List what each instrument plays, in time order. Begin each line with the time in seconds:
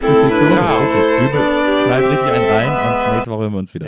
0.01 bassoon A2, clarinet C4, violin E4 A4
0.29 clarinet D4, violin B4
0.65 bassoon A3, clarinet E4, violin A4 C5
1.30 bassoon B3, clarinet D4, violin D5
1.65 violin G4
1.94 bassoon C4, clarinet C4, violin E5
2.28 violin A4
2.60 bassoon G#3, clarinet B3, violin B4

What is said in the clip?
Bis nächste Woche. Ciao. richtig, Dübel knallt richtig einen rein und nächste Woche hören wir uns wieder.